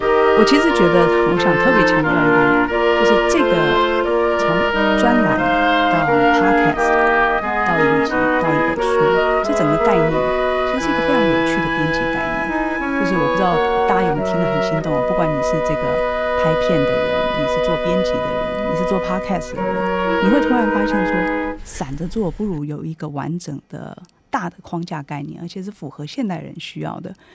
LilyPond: <<
  \new Staff \with { instrumentName = "flute" } { \time 4/4 \tempo 4 = 89 dis''4 d''4 c''4 ais'4 | d''4 c''4 d''4 dis''4 | f''2 dis''2~ | dis''4 cis''8 dis''8 e''4 dis''4 |
gis''1 | fis''4 e''4 dis''2~ | dis''1~ | dis''4 cis''4 b'2 | }
  \new Staff \with { instrumentName = "oboe" } { \time 4/4 ais'2 a'4 f'4 | ais'4 c''4 ais'2 | c''4 ais'8 gis'8 g'4 gis'4 | fis'8 gis'8 ais'4 b'2~ |
b'2. cis''4~ | cis''4 ais'4 b'2~ | b'1~ | b'4 ais'2 gis'4 | }
  \new Staff \with { instrumentName = "clarinet" } { \time 4/4 g'4 f'4. dis'8 d'4 | f'2. dis'4~ | dis'4 d'4 ais4 b8 cis'8 | dis'8 e'8 fis'4 gis'4 fis'4 |
e'1 | fis'1~ | fis'1~ | fis'4.~ fis'16 e'16 dis'2 | }
  \new Staff \with { instrumentName = "bassoon" } { \time 4/4 dis4 ais4 f4 ais,4 | ais4 a4 ais8 gis8 g4 | gis4 ais4 dis4 gis8 ais8 | b4 ais4 gis8 ais8 b4 |
e2 e'8 dis'8 cis'8 b8 | ais4 fis4 b2~ | b1~ | b4 fis4 gis2 | }
>>